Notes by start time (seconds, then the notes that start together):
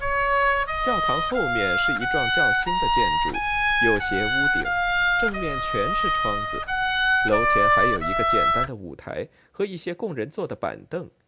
0.00 C#5
0.67 D#5
1.34 F5
2.00 F#5
2.65 A#5
3.33 G#5
3.99 F#5
4.64 F5
5.33 D#5
6.67 F#5
7.32 D5
8.00 E5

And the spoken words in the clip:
教堂后面是一幢较新的建筑，有斜屋顶，正面全是窗子。楼前还有一个简单的舞台和一些供人坐的板凳，